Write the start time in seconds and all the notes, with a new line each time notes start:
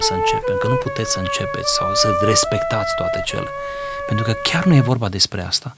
0.00 A4
0.42 B4
0.84 C#5
1.62 D5
2.43 E5
3.28 C#5